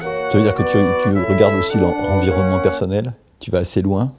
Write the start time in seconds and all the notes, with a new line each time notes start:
0.00 A#3 F#4 C#5 F#5
0.57 B3 B4 D5
1.12 C#4 E4 A4 E5
1.69 D4 F#5
1.99 B4
2.26 A#3 C#4 C#5